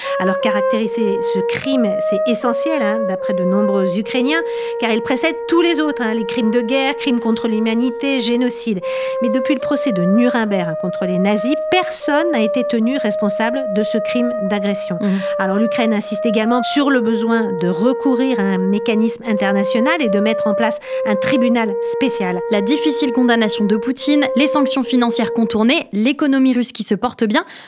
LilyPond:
\new Staff \with { instrumentName = "horn" } { \time 4/4 \tempo 4 = 75 cis''8 c''8 ais'4 dis''4 cis''4 | c''4 ais'2.~ | ais'2. c''4 | d''4 dis''2 d''4 |
dis''2. d''4 | dis''8 f''8 ais'2. | c''4 d''4 c''4 ais'4~ | ais'2 c''4 ais'4 | }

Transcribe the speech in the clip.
Alors caractériser ce crime, c'est essentiel, hein, d'après de nombreux Ukrainiens, car il précède tous les autres, hein, les crimes de guerre, crimes contre l'humanité, génocide mais depuis le procès de Nuremberg contre les nazis, personne n'a été tenu responsable de ce crime d'agression. Mhm. Alors l'Ukraine insiste également sur le besoin de recourir à un mécanisme international et de mettre en place un tribunal spécial. La difficile condamnation de Poutine, les sanctions financières contournées, l'économie russe qui se porte bien,